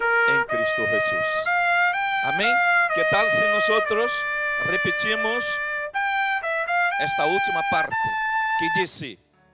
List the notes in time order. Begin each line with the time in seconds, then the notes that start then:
0.00 A#4
0.48 D#5
1.45 F5
1.93 G5
2.42 F5
2.89 D#5
3.85 D5
5.93 G5
6.42 E5
6.67 F5
6.91 G5
7.90 A5